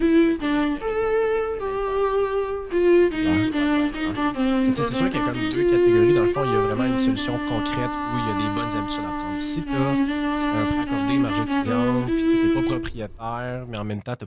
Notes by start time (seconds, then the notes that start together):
0.00 E4
0.40 D4
0.80 A4
1.59 G4
2.71 F4
3.11 D#4
3.52 D4
3.94 D#4
4.15 D4
4.34 C4
4.77 A#3
4.91 C4
5.13 D4
5.34 D#4
5.54 F4
6.34 G4
6.74 C4
7.15 D4
9.66 C#4
10.07 D4
10.87 C#4
11.28 D4
11.47 C#4
11.65 B3
12.07 E4